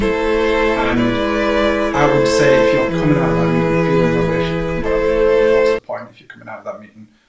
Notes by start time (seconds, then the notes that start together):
0.00 A3 E4 A4 C5
0.95 G#3 B4 D5
1.93 A3 A4 C5
2.88 E3 G#4 B4
4.82 A3 A4 C5